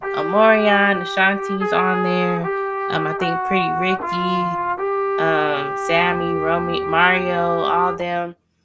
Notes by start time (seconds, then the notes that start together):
0.02 G4
1.60 G#4
2.43 G4
3.20 F#4
4.01 F4
4.77 G4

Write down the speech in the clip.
Omarion, Ashanti's on there. Um, I think Pretty Ricky, um, Sammy, Romy, Mario, all them.